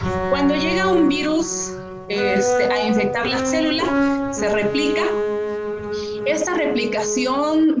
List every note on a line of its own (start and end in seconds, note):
0.01 2.15 F#3
2.15 3.25 B3
3.26 3.80 C4
3.83 4.37 C#4
4.37 7.64 G#3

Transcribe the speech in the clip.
Cuando llega un virus este, a infectar la célula, se replica. Esta replicación